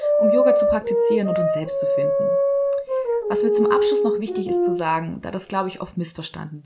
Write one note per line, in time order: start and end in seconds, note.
0.00 0.81 D5
0.83 1.22 A#4
1.22 1.62 D#5
1.64 2.86 C#5
2.87 3.04 C5
3.04 3.22 A#4
3.22 4.23 G#4
4.27 4.45 F#4
4.45 4.85 F4